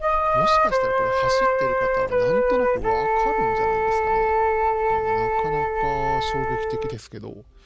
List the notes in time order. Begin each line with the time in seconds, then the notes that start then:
0.00 D#5
0.70 C5
2.10 B4
2.82 A4